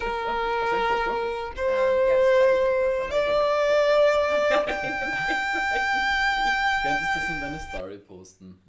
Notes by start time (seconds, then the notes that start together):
0.00 A#4
1.56 C5
3.11 D5
4.66 G5